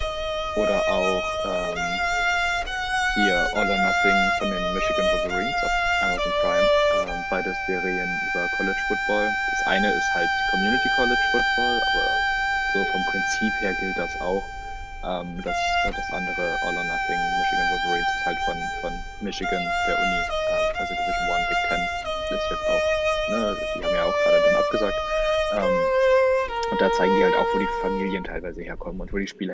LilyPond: \new Staff \with { instrumentName = "violin" } { \time 4/4 \tempo 4 = 68 dis''2 f''4 fis''4 | f''4 dis''4 f''4 d''4 | g''1~ | g''1~ |
g''4. f''8 g''2~ | g''2 f''4 dis''8 f''8~ | f''4 dis''2 d''4 | dis''4 c''4 ais'2 | }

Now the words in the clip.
Oder auch ähm, hier All or Nothing von den Michigan Wolverines auf Amazon Prime. Ähm, beide Serien über College Football. Das eine ist halt Community College Football, aber so vom Prinzip her gilt das auch. Ähm, das, das andere All or Nothing Michigan Wolverines ist halt von, von Michigan, der Uni, ähm, also Division One Big Ten. Ist jetzt auch, ne, die haben ja auch gerade dann abgesagt. Ähm, und da zeigen die halt auch, wo die Familien teilweise herkommen und wo die Spieler